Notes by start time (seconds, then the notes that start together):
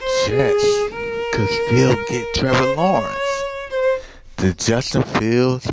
0.00 C5
0.29 G#4
0.91 A#4
2.46 C5
2.77 C#5
3.70 C5